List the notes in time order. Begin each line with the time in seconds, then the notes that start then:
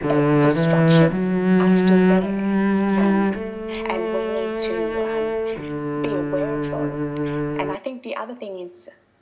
0.03 D3
0.55 E3
1.11 F#3
2.22 G3
3.33 A3
5.57 D3